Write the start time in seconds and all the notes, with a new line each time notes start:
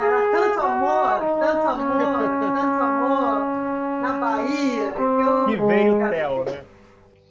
0.00 G#4
0.61 F#4
1.19 D#4
1.74 C#4
4.97 C4
5.55 G#3